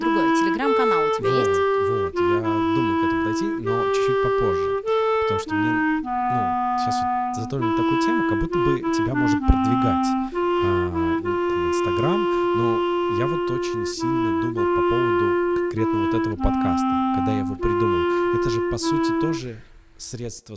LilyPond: \new Staff \with { instrumentName = "clarinet" } { \time 4/4 \tempo 4 = 99 e'4 a'4 g'4. f'8 | e'2 g'2 | a'4 dis'4 b2~ | b8 e'4. f'8 e'8 d'8 c'8~ |
c'4 f'4 e'8 f'4.~ | f'2. e'4 | f'2 e'4 c'4~ | c'4 f'2 e'4 | }